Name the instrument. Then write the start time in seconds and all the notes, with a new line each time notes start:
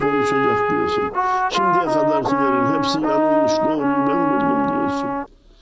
trombone
0.00 G#4
1.14 F#4
1.53 F4
1.85 D#4
2.27 C#4
3.03 D#4
3.77 C#4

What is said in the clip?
konuşacak diyorsun. Şimdiye kadarkilerin hepsi yanılmış. Doğruyu ben buldum diyorsun.